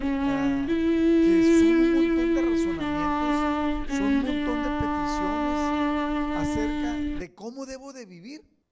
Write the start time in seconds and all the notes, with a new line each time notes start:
0.00 C#4
0.68 E4
2.79 D4
3.89 C#4
4.25 D4